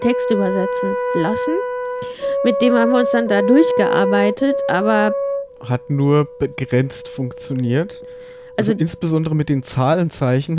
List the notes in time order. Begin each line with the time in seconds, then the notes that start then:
0.00 B4
2.19 C#5
3.26 B4
4.38 C#5
5.47 B4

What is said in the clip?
Text übersetzen lassen. Mit dem haben wir uns dann da durchgearbeitet, aber hat nur begrenzt funktioniert. Also, Also- insbesondere mit den Zahlenzeichen